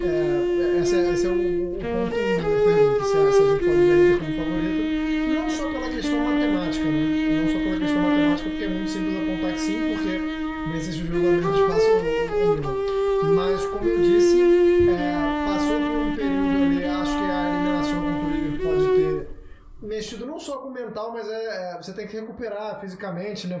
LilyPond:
\new Staff \with { instrumentName = "viola" } { \time 4/4 \tempo 4 = 100 f'2. ais8 ais'8 | gis'4 g'4 f'4 dis'4~ | dis'2 d'4 dis'4~ | dis'4 d'4 dis'2~ |
dis'2~ dis'8 f'8 g'8 a'8 | ais'8 gis'8 g'2 f'4~ | f'4 d'2 cis'4 | d'2. fis'4 | }